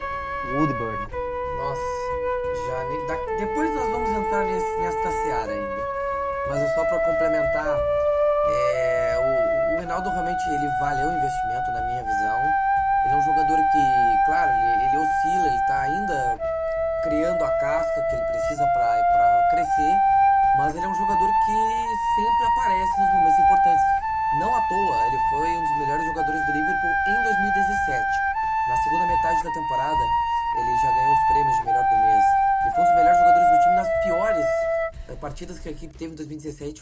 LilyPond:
\new Staff \with { instrumentName = "flute" } { \time 4/4 \tempo 4 = 55 cis''4 b'2 a'4~ | a'4 cis''4 e''4 d''4 | e''4 fis''2 g''4~ | g''2. e''4~ |
e''4 f''4 g''4 a''4 | ais''4 g''4 a''2 | g''2 a''4 ais''4 | a''4 g''4 f''4 e''4 | }